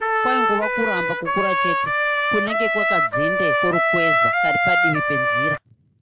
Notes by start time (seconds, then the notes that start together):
0.00 A4
0.61 B4
1.25 C#5
1.86 D5
2.48 E5
3.12 D5
3.72 E5
4.33 F5
4.94 D5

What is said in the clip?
kwaingova kuramba kukura chete kunenge kwakadzinde kworukweza kari padivi penzira.